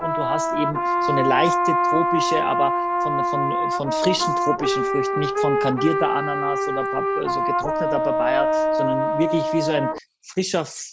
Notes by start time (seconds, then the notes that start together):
0.00 E4
0.74 F4
3.83 D#4
4.19 F4
4.62 G4
5.34 G#4
5.76 G4
7.24 F4
7.65 D#4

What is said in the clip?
Und du hast eben so eine leichte tropische, aber von, von, von frischen tropischen Früchten, nicht von kandierter Ananas oder so getrockneter Papaya, sondern wirklich wie so ein frischer